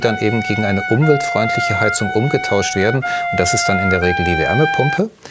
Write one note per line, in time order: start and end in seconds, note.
0.00 1.00 F#5
1.00 1.98 F5
1.98 2.98 F#5
3.01 4.01 F5
4.01 4.98 G5